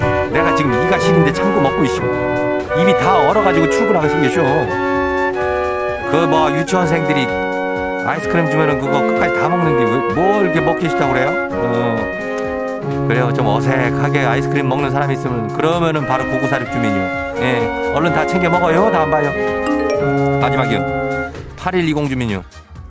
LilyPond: <<
  \new Staff \with { instrumentName = "trumpet" } { \time 4/4 \tempo 4 = 90 b'8 cis''8 d''4 cis''4 b'4 | fis''4 e''4 fis''8 gis''8 a''4 | gis''2 fis''2~ | fis''16 dis''4 f''4 cis''4 dis''8.~ |
dis''16 f''4 dis''2 cis''8.~ | cis''1 | dis''4 f''4 fis''4 f''4 | dis''2 f''2 | }
  \new Staff \with { instrumentName = "saxophone" } { \time 4/4 fis'8 ais'8 b'4 ais'4 fis'4 | d''4 cis''8 b'8 a'8 b'8 cis''4 | d''4 cis''4 ais'2~ | ais'16 gis'4 c''4 ais'4 gis'8 fis'16~ |
fis'16 f'4 ais'4 gis'4.~ gis'16~ | gis'1~ | gis'2 ais'4 f'4 | ais'4 gis'2. | }
  \new Staff \with { instrumentName = "horn" } { \time 4/4 d'8 e'8 fis'8 g'8 cis'8 fis'8 d'4 | b'8 a'8 gis'4 fis'2~ | fis'4 f'4 cis'2~ | cis'16 c'4 f'2 dis'8.~ |
dis'16 cis'2 c'4 f'8.~ | f'1 | dis'4 cis'2.~ | cis'4 c'4 cis'4 c'4 | }
  \new Staff \with { instrumentName = "double bass" } { \time 4/4 d'8 cis'8 b8 e8 fis4 b,4 | b4 cis'4 d'4 cis'4 | b4 cis'4 fis2~ | fis16 gis4 a4 ais4 c'8.~ |
c'16 cis'4 fis4 gis4 cis8.~ | cis1 | c'4 cis'4 ais4 gis4 | fis4 gis4 cis2 | }
>>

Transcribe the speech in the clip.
내가 지금 이가 시린데 참고 먹고 있슈. 입이 다 얼어가지고 출근하게 생겼슈. 그 뭐 유치원생들이 아이스크림 주면은 그거 끝까지 다 먹는데 왜 뭘 이렇게 먹기 싫다고 그래요? 어. 그래요. 좀 어색하게 아이스크림 먹는 사람이 있으면 그러면은 바로 9946 주민이요. 예. 얼른 다 챙겨 먹어요. 다음 봐요. 마지막이요. 8120 주민이요.